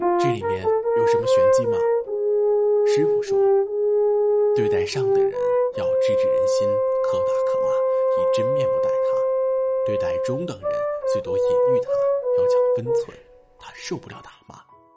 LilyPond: \new Staff \with { instrumentName = "horn" } { \time 4/4 \tempo 4 = 147 f'4 ais'8 a'8 ais'4 c''4 | ais'4 gis'2. | g'4 gis'2. | g'4 b'4 c''2~ |
c''1~ | c''1~ | c''2 d''4 c''8 b'8~ | b'4 cis''4 b'4. ais'8 | }